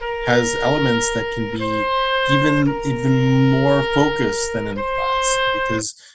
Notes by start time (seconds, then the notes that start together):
0.00 A#4
1.59 C5
2.66 A#4
4.76 C5